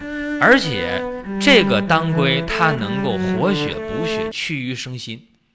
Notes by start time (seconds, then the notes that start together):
0.00 D4
0.62 B3
1.25 G3
1.86 E3
2.47 A3
2.79 G3
3.10 F#3
3.41 D3
3.72 A3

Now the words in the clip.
而且这个当归它能够活血补血、去瘀生新，